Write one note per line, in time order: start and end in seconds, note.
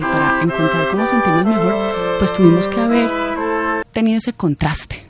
0.00 0.46 C3
0.00 0.48 E4
0.00 0.46 G4
0.00 0.48 C5
0.46 0.94 C4
0.46 1.44 G4
0.46 0.96 C5
0.46 0.96 E5
0.94 1.42 B3
0.94 1.45 D5
0.94 1.44 G5
1.43 1.67 A3
1.43 2.39 A4
1.43 2.89 C5
1.43 1.92 E5
1.68 1.92 G3
1.92 2.40 F3
1.92 2.88 D5
2.39 2.88 G3
2.39 2.87 G4
2.88 3.34 G#3
2.88 3.83 E4
2.88 3.37 B4
2.88 3.35 E5
3.34 3.82 A3
3.34 3.83 A4
3.34 3.83 C5